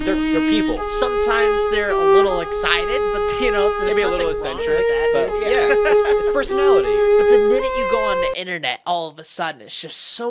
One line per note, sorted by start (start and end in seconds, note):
0.00 0.76 D#4
0.76 1.89 G#4
1.89 2.27 G4
2.28 4.56 G#4
4.58 5.28 A#4
5.28 6.42 G#4
6.48 6.84 G4
6.84 7.58 G#4
7.58 8.34 C5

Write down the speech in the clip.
they're they're people. Sometimes they're a little excited, but you know, there's Maybe a little eccentric, that, but dude. yeah, it's, it's personality. But the minute you go on the internet, all of a sudden it's just so